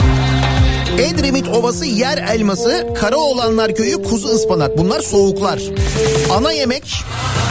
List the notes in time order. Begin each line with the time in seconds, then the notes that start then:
0.00 C3
0.87 F3
2.55 A#3
3.41 A3
3.80 G3
4.24 A3
5.10 G3
5.93 A3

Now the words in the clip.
Edremit Ovası yer elması, Karaoğlanlar Köyü kuzu ıspanak bunlar soğuklar. Ana yemek